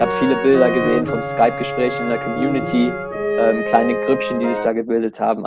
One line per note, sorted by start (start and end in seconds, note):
0.00 0.51 F#3
0.00 1.03 F#4
0.00 0.52 A#4
0.00 0.52 C#5
0.51 0.77 F3
0.51 1.04 C5
0.51 1.05 D#5
0.81 1.05 D#3
1.03 2.34 C#3
1.03 4.42 G#4
1.03 3.63 C#5
1.03 3.11 F5
2.34 2.61 D#3
2.61 2.85 F3
2.85 3.12 F#3
3.11 4.68 G#3
3.11 4.41 D#5
3.63 4.68 C5
4.42 4.68 D#4
4.42 4.55 F5
4.55 4.68 F#5